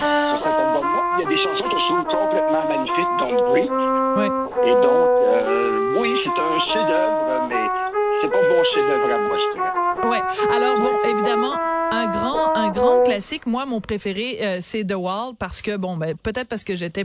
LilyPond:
\new Staff \with { instrumentName = "trombone" } { \time 4/4 \tempo 4 = 146 d'4 dis'4 f'4 g'4 | f'4 dis'2 f'4 | b4 c'2 b4~ | b4~ b16 g'2 f'8.~ |
f'16 dis'2 fis'4 gis'8.~ | gis'16 b'4 gis'2 fis'8 f'16~ | f'16 fis'4 gis'2~ gis'8. | e'2 dis'4 b4 | }